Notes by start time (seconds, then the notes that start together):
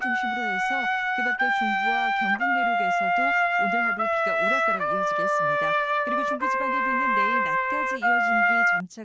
0.00 F#5
1.38 G5
2.39 F5
3.98 E5
4.79 D5
6.40 C5
8.01 F5